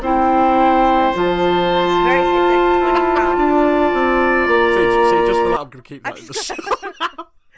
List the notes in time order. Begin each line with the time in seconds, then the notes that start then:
0.00 C4 E4 C5 G5
1.13 F3 F4 A5
2.28 F4
2.80 E4
3.36 D4 D5
3.93 C4
4.47 A#3 A#5